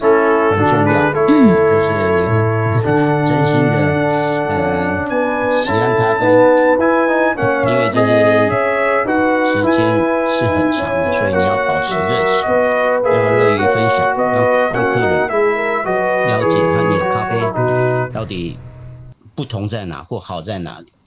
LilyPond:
<<
  \new Staff \with { instrumentName = "trumpet" } { \time 4/4 \tempo 4 = 106 a'4. b'8 cis''2~ | cis''4 fis''2.~ | fis''4 gis''4 a''2 | gis''4 fis''8 e''8 dis''4 e''4 |
fis''4 gis''2. | fis''4 e''4 dis''4 e''4 | fis''4 dis''4 fis''4 e''4 | dis''4 cis''2 b'4 | }
  \new Staff \with { instrumentName = "horn" } { \time 4/4 e'4 fis'8 gis'8 a'2~ | a'1~ | a'4 b'4 a'4 b'4~ | b'4 cis''4 dis''4 cis''4 |
b'2. cis''4~ | cis''4 ais'4 b'2 | cis''4 b'4 fis'4 gis'8 ais'8 | b'2~ b'8 ais'8 fis'4 | }
  \new Staff \with { instrumentName = "trombone" } { \time 4/4 cis'4 d'4 e'2~ | e'4 d'2.~ | d'2 e'4 b4 | e'8 dis'8 cis'4 gis'2 |
fis'4 e'2. | fis'2. gis'4 | fis'2 cis'8 dis'8 e'4 | fis'4 gis'4 fis'8. e'16 dis'4 | }
  \new Staff \with { instrumentName = "tuba" } { \time 4/4 a4 d4 a2 | a,4 d2 d'4 | cis'4 b4 cis'4 dis'4 | e'4 ais4 c'4 cis'4 |
dis'4 e'4. dis'8 cis'8 b8 | ais4 fis4 b4 ais8 gis8 | ais4 b4 ais4 gis4 | fis4 e4 fis4 b,4 | }
>>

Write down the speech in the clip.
很重要，嗯、哦，就是你要真心的，嗯、呃，喜欢咖啡，因为就是时间是很长的，所以你要保持热情，要乐于分享，让让客人了解哈你的咖啡到底不同在哪或好在哪里。